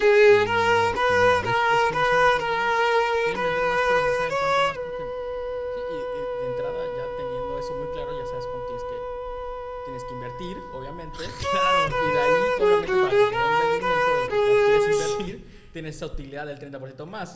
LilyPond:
\new Staff \with { instrumentName = "violin" } { \time 4/4 \tempo 4 = 126 gis'4 ais'4 b'4 ais'4 | b'4 ais'2 b'4~ | b'4 cis''4 b'2~ | b'1~ |
b'1~ | b'1 | cis''4 b'4. gis'8 fis'8 gis'8 | ais'4 b'4 gis'2 | }